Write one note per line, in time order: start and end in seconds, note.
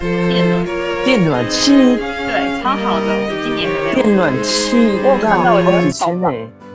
0.00 0.65 F3
0.00 1.32 F4
0.00 0.65 A4
0.00 0.63 C5
0.65 1.31 A#3
0.65 1.29 A#4
0.65 1.31 C#5
1.29 1.98 C4
1.29 1.98 D#4
1.29 2.61 G#4
1.29 1.99 D#5
1.98 2.60 C#4
1.98 2.63 C#4
1.98 2.64 F5
2.60 3.29 G3
2.60 3.26 A#3
2.60 3.63 D#5
2.66 3.28 A#4
3.28 3.96 D#3
3.28 5.28 D#4
3.28 3.94 G4
3.63 3.96 C#5
3.94 4.94 G#3
3.94 5.92 G#4
3.94 5.27 C5
4.94 5.26 G3
5.26 5.91 F3
5.26 5.92 F4
5.26 5.92 C#5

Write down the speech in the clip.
电暖，电暖气，对，超好的，我今年还在电暖气我有看到我觉得要好几千呢、欸，